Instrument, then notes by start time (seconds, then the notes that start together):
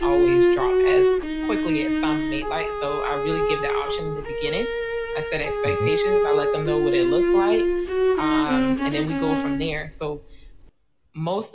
viola
0.00 F4
0.58 F#4
1.22 D#4
2.41 G#4
4.24 A#4
5.43 G#4
6.65 F4
7.88 F#4
8.17 D#4
8.46 C4
8.78 C#4
8.91 D#4
9.09 C#4